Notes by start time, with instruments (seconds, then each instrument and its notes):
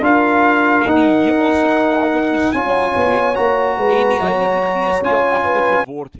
0.00 tuba D4, trombone F4, horn A#4, trumpet F5
0.85 tuba D#4, trombone D#4, trumpet F#5
2.52 tuba C#4, trombone F4, horn C#5, trumpet G#5
2.95 tuba B3
3.34 tuba A#3, trombone F#4, trumpet A#5
3.77 tuba G#3, horn B4
4.20 tuba F#3, horn C#5
5.01 tuba C#4, trombone F4, trumpet G#5
5.43 horn B4